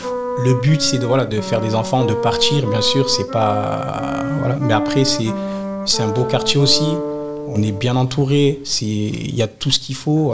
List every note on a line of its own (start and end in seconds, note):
0.00 0.64 B3
0.64 1.30 C#4
1.35 1.97 F#3
1.97 2.62 A#3
2.62 3.26 B3
3.26 3.91 C4
3.93 4.58 C#4
4.58 5.24 D4
5.24 5.89 G3
5.91 6.55 A3
6.55 7.86 D3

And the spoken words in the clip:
Le but, c'est de, voilà, de faire des enfants, de partir, bien sûr. C'est pas. Mais après, c'est un beau quartier aussi. On est bien entouré. Il y a tout ce qu'il faut.